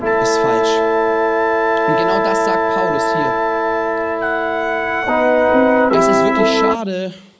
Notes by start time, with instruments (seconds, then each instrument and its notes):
0.00 tuba A3, trombone E4, horn C#5, trumpet A5
4.20 trumpet F#5
5.06 tuba B3, trombone D#4, horn B4
5.52 tuba C4
5.89 trombone E4, horn G4, trumpet E5
6.37 horn A4